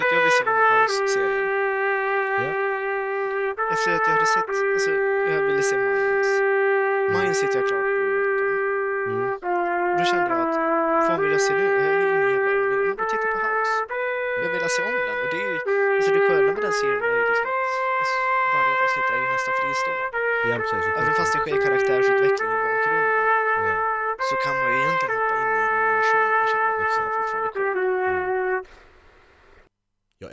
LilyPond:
\new Staff \with { instrumentName = "trumpet" } { \time 4/4 \tempo 4 = 67 b'8 a'8 g'2. | a'4 g'2.~ | g'2~ g'8 f'4 e'8~ | e'8 g'2 a'4 b'8~ |
b'4. g'4 gis'8 ais'8 c''8~ | c''2~ c''8 ais'8 a'4 | g'4 a'2 c''4 | a'2~ a'8. g'16 fis'4 | }